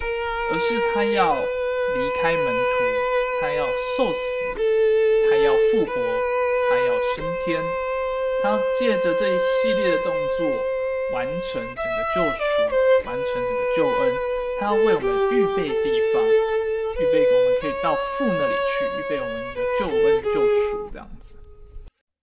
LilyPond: \new Staff \with { instrumentName = "violin" } { \time 4/4 \tempo 4 = 92 ais'2 b'2~ | b'2. a'4~ | a'4 b'2 c''4~ | c''1~ |
c''2 e''4 d''8 c''8 | b'2~ b'8 a'8 g'4 | a'2 b'4 cis''4~ | cis''2 b'8 a'8 gis'4 | }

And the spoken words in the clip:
而是他要离开门徒，他要受死，他要复活，他要升天，他要借着这一系列的动作完成整个救赎，完成整个救恩，他要为我们预备地方，预备我们可以到父那里去，预备我们的救恩救赎这样子。